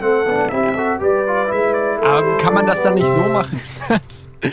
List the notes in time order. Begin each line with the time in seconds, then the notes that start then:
0.00 A3 C4 A4 F#5
0.26 B3 D4
0.48 C4 E4 G4 E5
0.74 F#4 A4
0.99 G3 G4 B4 D5
1.27 F4
1.46 G#3 E4 E5
1.73 D5
1.97 A3 A4 C5
2.21 G3
2.47 F3 D4 D5
2.72 G3 B3 G4
2.98 C3 C4 E5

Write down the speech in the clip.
naja. Aber kann man das dann nicht so machen, dass